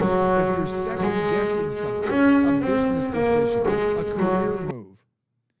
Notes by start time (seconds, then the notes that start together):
0.00 F#3
1.03 G#3
2.09 C#4
2.61 C4
3.13 A#3
3.67 G#3
4.19 F#3